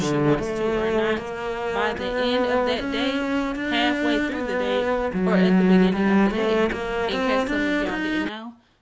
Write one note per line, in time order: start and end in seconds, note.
0.00 0.38 D3
0.38 1.17 A3
1.17 1.96 A#3
1.97 2.76 B3
2.79 3.55 C#4
3.55 4.32 D4
4.32 5.11 B3
5.13 5.92 F#3
5.93 6.31 G3
6.31 6.70 A3
6.72 7.12 A#3
7.12 7.47 C4
7.47 7.86 D4
7.89 8.29 D#4